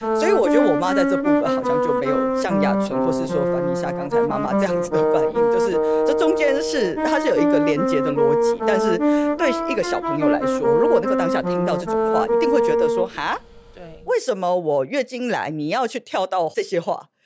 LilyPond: \new Staff \with { instrumentName = "bassoon" } { \time 4/4 \tempo 4 = 147 a4 d'4 cis'4 d'8 c'8 | b4 c'4 g4 c4 | f2 ais8 gis8 g8 f8 | dis4 ais4 dis2~ |
dis4 dis'4 d'4 c'4 | ais4 a4 d'4 e'4 | f'8 e'8 d'8 c'8 ais4 c'4 | f4 a4 ais2 | }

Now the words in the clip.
所以我觉得我妈在这部分好像就没有像雅纯或是说凡妮莎刚才妈妈这样子的反应，就是这中间是它是有一个连接的逻辑，但是对一个小朋友来说，如果那个当下听到这种话，一定会觉得说，哈，对，为什么我月经来你要去跳到这些话？